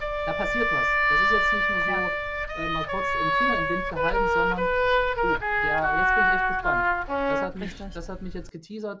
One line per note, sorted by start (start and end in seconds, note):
0.00 2.48 D5
2.48 2.87 D#5
2.87 3.91 C#5
3.95 4.13 B4
4.13 4.54 A#4
4.57 5.16 B4
5.16 5.37 A#4
5.41 5.81 G#4
5.81 6.62 F#4
6.62 7.04 F4
7.08 7.49 C#4